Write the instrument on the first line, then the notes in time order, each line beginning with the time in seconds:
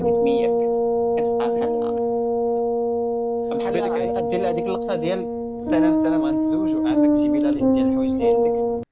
tuba
0.00 A#3
5.66 D#4
6.92 D4
7.59 C4
8.19 A#3